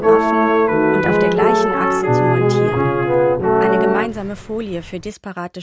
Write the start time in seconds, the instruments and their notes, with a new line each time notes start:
0.00 trombone A3, tuba A3, horn E4, trumpet C#5
0.67 tuba D#3, horn F#4, trumpet B4
1.03 tuba F3, trombone G#3, horn G#4
1.35 tuba F#3, trombone A3, trumpet A4
1.72 trombone C#4, horn F#4
2.03 tuba B2, trombone D4, trumpet G#4
2.38 trombone G#3
2.73 tuba C#3, trombone C#4, horn F4
3.05 trombone B3
3.38 tuba F#3, trombone A3, horn C#4, trumpet F#4